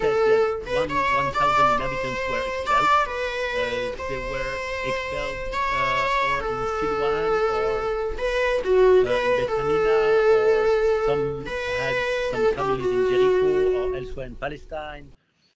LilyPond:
\new Staff \with { instrumentName = "viola" } { \time 4/4 \tempo 4 = 136 a'4. b'8 cis''4 d''4 | c''2 d''4 b'4~ | b'4 c''2.~ | c''8 cis''2 a'4.~ |
a'2~ a'8 b'4 fis'8~ | fis'8 b'4 a'2~ a'8~ | a'2 b'2 | a'8 g'8 fis'2. | }